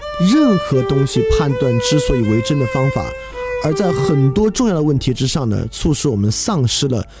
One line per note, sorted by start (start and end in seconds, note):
0.00 0.73 D5
0.73 1.09 G4
1.13 1.49 A4
1.49 2.22 B4
2.22 3.32 C5
3.33 3.69 B4
3.69 4.42 G4